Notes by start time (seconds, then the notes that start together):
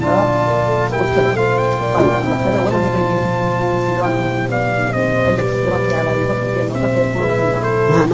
0.00 D4 F4 D5 A5
0.47 A#3
0.65 A3
0.88 A#3 E4 G4 G5
1.13 G3
1.33 A3 F4 C5 F5
1.57 G5
1.78 A#3 D5
2.22 C4 E4 C5
2.70 F3 F4 A5
3.58 F4
4.02 E4 G4 G5
4.48 B3 D5 F5
4.92 C4 C5 D#5
5.36 G3 B4 D5
6.72 C4 C5 E5
7.17 G#3 E4 B4
7.60 A3 A4 C5